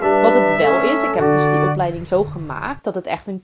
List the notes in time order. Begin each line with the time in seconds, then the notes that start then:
0.00 G3 D4 B4 E5
0.59 A3 C#4 A4
1.18 D3 F#4 D5